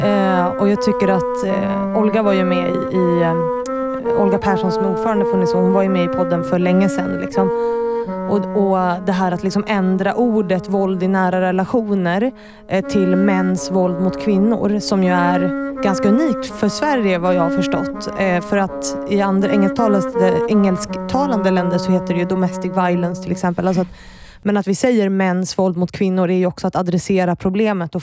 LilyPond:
\new Staff \with { instrumentName = "bassoon" } { \time 4/4 \tempo 4 = 82 c'4 b4 g4 c'4 | b4 c'8 ais8 a4 ais4 | c'4 cis'4 ais4 fis4 | gis1~ |
gis4. cis'4 cis4.~ | cis8 cis'4 c'4 gis4 cis'8~ | cis'8 gis4 cis4 cis'8 c'8 ais8 | gis8 fis2.~ fis8 | }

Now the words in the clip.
Eh, och Jag tycker att eh, Olga var ju med i, i eh, Olga Persson som är ordförande för Unison, hon var ju med i podden för länge sedan. Liksom. Och, och Det här att liksom ändra ordet våld i nära relationer eh, till mäns våld mot kvinnor, som ju är ganska unikt för Sverige vad jag har förstått. Eh, för att i andra engelsktalande, engelsktalande länder så heter det ju domestic violence till exempel. Alltså att, men att vi säger mäns våld mot kvinnor är ju också att adressera problemet och